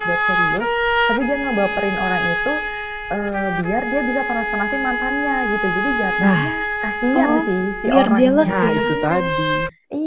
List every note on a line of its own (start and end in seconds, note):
0.00 0.59 G#4
0.59 1.19 A#4
1.19 3.31 G#4
3.33 3.63 G4
3.63 8.48 G#4
8.48 9.09 A#4
9.10 9.69 C5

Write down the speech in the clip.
buat serius, tapi dia ngebaperin orang itu eh, biar dia bisa panas-panasin mantannya gitu. Jadi jatuhnya kasihan Oh, sih si biar orangnya. Nah, ya. itu tadi. Iya.